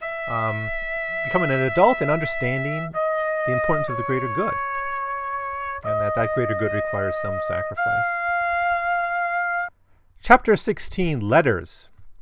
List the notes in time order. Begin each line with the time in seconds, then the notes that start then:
0.00 E5
2.93 D#5
3.88 C#5
5.83 D#5
7.76 F5